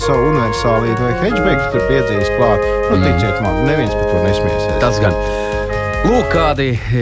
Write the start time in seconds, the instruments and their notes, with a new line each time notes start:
0.00 tuba A#3, trombone F4, horn A#4, trumpet C#5
0.63 tuba G#3
0.85 tuba F#3, trombone F#4
1.07 tuba F3, horn C5
1.29 tuba D#3, trombone G#4, horn C#5, trumpet F5
1.49 tuba C#3
1.71 tuba F#3, trombone A#4, trumpet D#5
2.10 tuba G#3, trombone G#4, horn C5
2.99 tuba C#4, horn C#5, trumpet F5
3.24 horn C5
3.41 tuba D#4, trombone D#4, horn A#4, trumpet G5
3.86 tuba G#3, horn C5, trumpet G#5
5.67 trombone G#4, trumpet D#5
6.09 tuba C#4, horn C#5, trumpet E5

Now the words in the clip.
savu universālītu vai hedgebeku tur piedzīs klāt, nu, mm. ticiet man, neviens par to nesmiesies. Tas gan. Lūk, kādi,